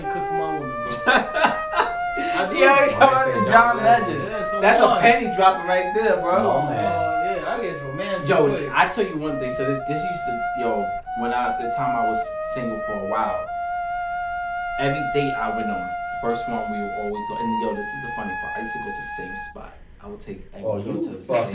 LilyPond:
\new Staff \with { instrumentName = "flute" } { \time 4/4 \tempo 4 = 98 g'4 d''4 dis''4 f''4 | d''4 c''4 cis''4 dis''8 f''16 fis''16 | f''8 fis''8 gis''4 fis''4 f''4 | cis''2. dis''4 |
f''2 fis''4 f''4 | dis''2 f''2~ | f''1 | ais''4 gis''2. | }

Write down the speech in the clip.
and cook for my woman, bro. I do. Yeah, he Why come out say to John John Legend? Legend. Yeah, some That's a penny dropper right there, bro. Oh, man. Uh, yeah, I get romantic. Yo, quick. I tell you one thing. So this, this used to, yo, when I the time I was single for a while, every date I went on, the first one we would always go. And yo, this is the funny part. I used to go to the same spot. I would take every Oh, you to the same.